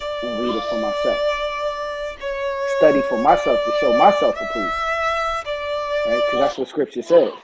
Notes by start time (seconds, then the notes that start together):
0.00 D5
2.20 C#5
3.28 D5
4.35 E5
5.45 D5